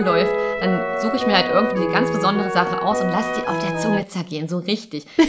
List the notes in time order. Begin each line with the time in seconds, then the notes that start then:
0.00 G#3 G#4 B4 E5
0.58 A#3 F#4 C#5
1.18 B3 B4 D#5
1.74 E3 G#4 C#5
2.32 F#3 F#4 A#4
2.90 B3 B4 D#5
3.43 E3 E4 G#5
3.73 D#4